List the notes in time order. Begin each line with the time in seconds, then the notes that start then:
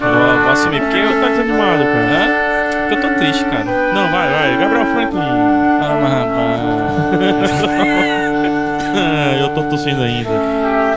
0.00 D3 D4 F#4 D5
0.71 A3 C#4 A4 E5
1.45 D3 D4 F#5
2.22 D4
2.91 C#4
3.65 B3 B4 G5
4.36 C#4 E4 A4
5.10 D4 F#5
5.86 A3 E5
6.21 C#4
6.56 D3 D4 F#5
10.23 A3 C#4 E5
10.61 G4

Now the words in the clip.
Vou, vou assumir. Por que, porque que eu. tu tá desanimado, cara? Hã? Porque eu tô triste, cara. Não, vai, vai. Gabriel Franklin. Orama Rapaz. eu tô tossindo ainda.